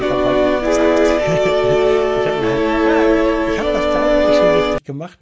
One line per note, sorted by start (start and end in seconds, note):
0.00 1.23 B3
0.00 0.61 D4
0.00 0.60 F#4
0.00 2.40 D5
0.61 1.21 E4
0.61 1.20 G#4
1.20 3.62 A3
1.20 2.40 F#4
1.20 4.20 A4
2.40 3.60 E4
2.40 3.61 C#5
3.60 4.78 B3
3.60 4.78 D4
3.60 4.78 D5
4.22 4.78 G#4